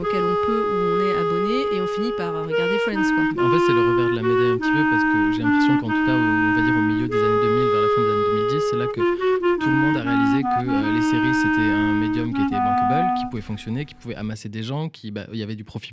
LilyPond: \new Staff \with { instrumentName = "clarinet" } { \time 4/4 \tempo 4 = 144 gis'1~ | gis'2 ais'4 dis'4 | f'2 fis'4 dis'4~ | dis'4 d'4 dis'2~ |
dis'4 gis'2.~ | gis'4. f'8 fis'8 f'8 dis'4 | cis'4 b8 cis'8 dis'2~ | dis'4. cis'8 b2 | }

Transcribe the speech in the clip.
auxquelles on peut ou on est abonné et on finit par euh, regarder Friends quoi. En fait, c'est le revers de la médaille un petit peu parce que j'ai l'impression qu'en tout cas, on va dire au milieu des années 2000, vers la fin des années 2010, c'est là que tout le monde a réalisé que euh, les séries, c'était un médium qui était bankable, qui pouvait fonctionner, qui pouvait amasser des gens, qui, bah, il y avait du profit